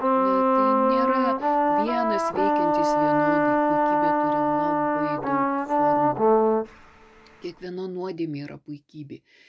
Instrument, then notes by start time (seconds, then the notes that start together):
trombone
0.00 C4
1.40 D4
1.86 E4
2.36 D4
5.23 C#4
5.68 D4
6.17 A3